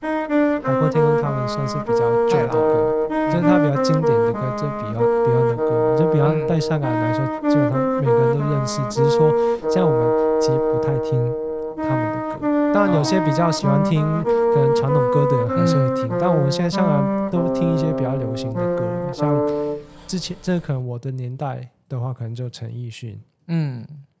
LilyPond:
\new Staff \with { instrumentName = "bassoon" } { \time 4/4 \tempo 4 = 97 dis'8 d'8 c'8 ais8 gis4 ais4 | dis4 dis'8 d'8 c'8 ais8 gis4 | ais4 dis2 dis'4 | d'8 c'8 ais8 gis4 ais4 dis8~ |
dis2. dis'4 | d'4 dis'4 g8 gis8 ais4 | b4 c'4 f4 g4 | c2 f4 d4 | }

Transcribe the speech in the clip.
《海阔天空》他们算是比较旧的歌，就是他比较经典的歌，这、嗯、Beyond Beyond 的歌嘛，就 Beyond 对香港人来说，基本上每个人都认识，只是说 现在我们其实不太听他们的歌。当然，有些比较喜欢听可能传统歌的人还是会听，嗯、但我们现在香港都听一些比较流行的歌，像之前这可能我的年代的话，可能就陈奕迅，嗯，